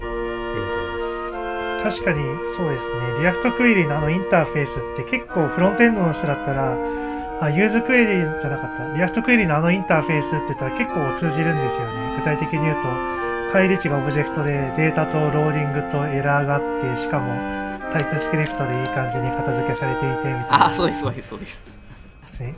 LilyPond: <<
  \new Staff \with { instrumentName = "flute" } { \time 4/4 \tempo 4 = 91 d''4. dis''8 f''4 d''4~ | d''1 | dis''8 f''2 fis''4. | g''2~ g''8 gis''8 ais''4 |
gis''4 g''4 a''2 | g''2 f''2~ | f''2 g''4 dis''4 | f''2 g''2 | }
  \new Staff \with { instrumentName = "oboe" } { \time 4/4 ais'2 c''4 ais'4~ | ais'1 | fis'4 b'4 ais'2~ | ais'1 |
c''8 d''8 dis''2 d''4~ | d''4 c''8 ais'8 a'2~ | a'4 ais'4 b'4 g'4 | c''4 ais'2. | }
  \new Staff \with { instrumentName = "clarinet" } { \time 4/4 f'1~ | f'1 | dis'2 d'4 dis'4~ | dis'2. f'4 |
dis'8 f'8 g'4 c'4 f'4~ | f'4 e'4 c'2~ | c'4 d'2 dis'4~ | dis'4 d'4 dis'4 d'4 | }
  \new Staff \with { instrumentName = "bassoon" } { \time 4/4 ais,4 ais4 a4 ais4~ | ais1 | b8 ais8 gis4 ais4 dis4~ | dis2 dis'4 d'4 |
c'4. ais8 a4 d'8 c'8 | ais4 c'4 f2~ | f4 ais4 g4 c'8 ais8 | gis4 ais4 dis2 | }
>>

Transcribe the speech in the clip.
ありがとうございます。確かにそうですね。React Query のあのインターフェースって結構フロントエンドの人だったら、あ、 useQuery じゃなかった。React Query のあのインターフェースって言ったら結構通じるんですよね。具体的に言うと、返り値がオブジェクトでデータとローディングとエラーがあって、しかも TypeScript でいい感じに型付けされていてみたいな。あ、そうです、そうです、そうです。ですね。